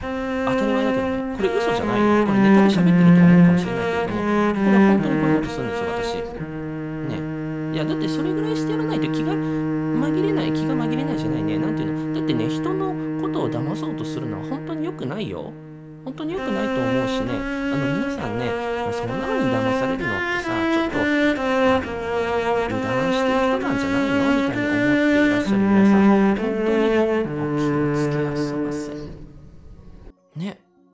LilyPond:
\new Staff \with { instrumentName = "cello" } { \time 4/4 \tempo 4 = 66 c'4. ais8 gis8 g8 f4 | ais8 gis8 g8 dis8 ais4 dis4~ | dis1~ | dis1~ |
dis2 c'4 cis'4 | ais4 c'4 f'8 e'8 d'8 c'8 | ais4 c'4 cis'4 d'4 | g4 a4 d2 | }